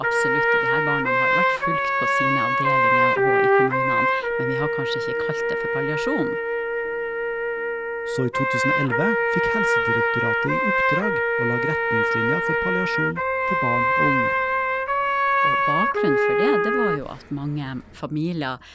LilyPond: \new Staff \with { instrumentName = "trumpet" } { \time 4/4 \tempo 4 = 113 ais'2 c''4 cis''4~ | cis''4 c''4 g'4 c''4 | ais'1~ | ais'2.~ ais'8. c''16~ |
c''8. ais'2. c''16~ | c''8. ais'2.~ ais'16~ | ais'8. c''2.~ c''16 | cis''2 gis'2 | }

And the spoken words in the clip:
absolutt. Og de her barna har jo vært fulgt på sine avdelinger og i kommunene, men vi har kanskje ikke kalt det for palliasjon. Så i 2011 fikk Helsedirektoratet i oppdrag å lage retningslinjer for palliasjon til barn og unge. Og bakgrunnen for det, det var jo at mange familier